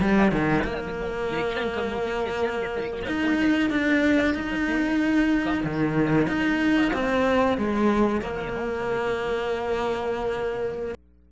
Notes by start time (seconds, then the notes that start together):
0.00 G3
0.31 D#3
0.64 A#3
3.06 D#4
3.70 D4
4.34 D#4
5.63 D#3
6.27 D#4
6.93 C4
7.57 G#3
8.21 A#3